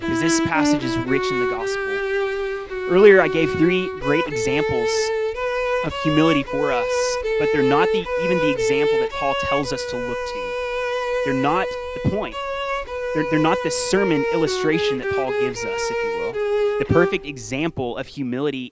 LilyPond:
\new Staff \with { instrumentName = "violin" } { \time 4/4 \tempo 4 = 112 e'4 d'8 e'8 fis'4 g'4~ | g'4 fis'2~ fis'8 b'8 | a'2 b'4 cis''4 | b'4. a'4. b'4 |
a'4 cis''4 b'2~ | b'2. cis''4 | b'2 ais'4 fis'8 gis'8 | g'8 gis'8 ais'4. gis'4 g'8 | }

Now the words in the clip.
because this passage is rich in the gospel. Earlier, I gave three great examples of humility for us, but they're not the, even the example that Paul tells us to look to. They're not the point. They're, they're not the sermon illustration that Paul gives us, if you will. The perfect example of humility